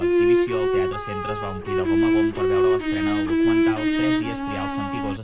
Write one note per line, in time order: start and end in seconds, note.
0.01 0.47 F4
0.47 0.92 F#4
0.92 1.62 G#4
1.66 1.84 F#4
1.84 2.31 E4
2.36 2.79 F#4
2.79 3.26 D#4
3.28 3.75 E4
3.76 4.22 D#4
4.22 5.15 C#4